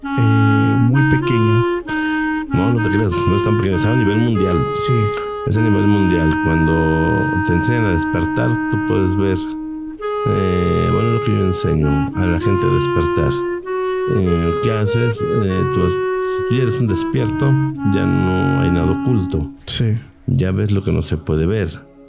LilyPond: \new Staff \with { instrumentName = "clarinet" } { \time 4/4 \tempo 4 = 98 cis'4. dis'8 f'4 dis'4 | cis'8 dis'8 f'4 dis'4 gis'4~ | gis'4 dis'2.~ | dis'1~ |
dis'16 gis'2. cis'8 dis'16~ | dis'16 f'2 fis'4 gis'8.~ | gis'16 ais'8 gis'8 fis'2~ fis'16 e'8 | dis'4 cis'2. | }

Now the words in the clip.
eh, muy pequeño. No, no te creas, no es tan pequeño, es a nivel mundial. Sí. Es a nivel mundial. Cuando te enseñan a despertar, tú puedes ver, eh, bueno, lo que yo enseño a la gente a despertar. Eh, ¿Qué haces? tú si tú eres un despierto, ya no hay nada oculto. Sí ya ves lo que no se puede ver.